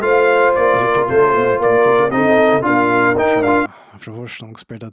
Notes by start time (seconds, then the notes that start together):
0.00 A3 F4 C5 F5
0.55 A#3 D5
0.83 A#4
1.08 A3 A4 C5
1.34 C5
1.59 A#3 A#4 D5
2.10 C4 D#4 A4 D#5
2.61 D4 F4 A#4 F5
3.15 D#4 G5
3.41 D4 F4 F5